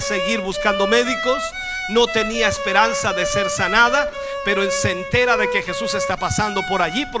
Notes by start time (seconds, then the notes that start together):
0.00 C#5
0.52 D5
1.03 E5
1.51 F#5
2.06 E5
2.33 D5
2.55 C#5
3.07 D5
3.57 E5
3.83 D5
4.12 C#5
5.12 B4
5.66 C#5
6.16 F#5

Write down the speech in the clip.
seguir buscando médicos, no tenía esperanza de ser sanada, pero se entera de que Jesús está pasando por allí, por